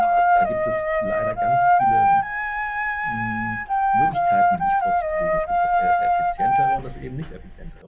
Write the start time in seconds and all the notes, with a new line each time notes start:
0.00 F5
0.44 D#5
1.35 F5
1.79 G5
2.22 G#5
3.67 G5
4.12 F5
4.59 G5
4.80 F5
5.01 D#5
5.46 F5
6.37 G5